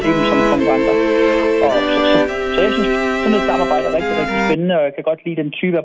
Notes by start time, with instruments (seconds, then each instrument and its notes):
0.00 cello G#3, viola E4, violin B4 E5
0.57 cello A3, violin A4 C5
1.68 cello B3, viola D4, violin G4 D5
2.27 viola C4, cello C4, violin E5
3.98 cello G#3, violin G#4 F5
4.27 cello G3, violin A#4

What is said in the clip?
se dem som konkurrenter. Og så, så, så jeg synes, sådan et samarbejde er rigtig, rigtig spændende, og jeg kan godt lide den type af